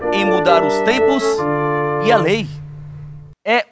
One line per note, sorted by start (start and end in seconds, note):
0.00 0.24 A#3
0.00 1.18 D4
0.00 0.45 F4
0.00 0.46 D5
0.24 0.45 A3
0.45 0.92 G3
0.45 0.92 A#4
0.45 1.37 E5
0.95 1.38 A3
0.95 2.33 A4
1.18 1.37 C#4
1.37 2.30 D3
1.37 2.29 F4
1.37 2.30 D5